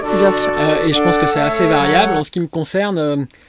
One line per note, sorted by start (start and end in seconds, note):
0.00 0.88 D3
0.00 0.92 F#4
0.00 0.91 A4
0.00 0.89 D5
0.90 1.34 D4
0.90 2.22 A4
0.90 1.34 D5
0.90 1.35 F#5
1.34 1.78 A3
1.34 2.22 C#5
1.34 1.79 E5
1.78 2.22 F#3
1.78 2.22 F#5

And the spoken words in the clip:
bien sûr. et je pense que c'est assez variable. En ce qui me concerne,